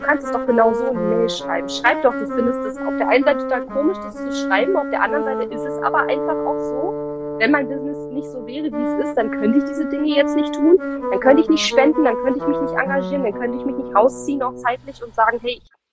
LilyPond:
\new Staff \with { instrumentName = "bassoon" } { \time 4/4 \tempo 4 = 131 cis'8 c'8 ais4 f4 cis4 | dis'8 cis'8 c'4 cis'4 c'4 | gis4 cis'2 a4 | d1~ |
d2. d'4 | cis'2 d'4. cis'8 | b8 a8 gis8 ais8 b4 e4 | fis4 b,2. | }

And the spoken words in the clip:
kannst es doch genau so in die Mail schreiben. Schreib doch, du findest es auf der einen Seite total komisch, das zu schreiben, auf der anderen Seite ist es aber einfach auch so. Wenn mein Business nicht so wäre, wie es ist, dann könnte ich diese Dinge jetzt nicht tun. Dann könnte ich nicht spenden, dann könnte ich mich nicht engagieren, dann könnte ich mich nicht rausziehen, auch zeitlich und sagen, hey, ich